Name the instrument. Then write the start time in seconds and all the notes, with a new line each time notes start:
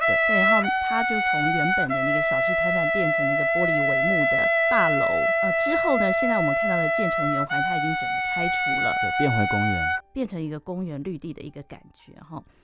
trumpet
0.00 E5
0.63 F#5
1.89 E5
7.49 F#5